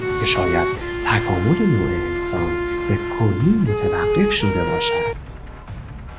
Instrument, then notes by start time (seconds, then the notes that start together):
violin
0.00 F#4
0.80 F4
3.66 G#4
4.39 A#4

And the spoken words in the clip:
که شاید تکامل نوع انسان به کلی متوقف شده باشد.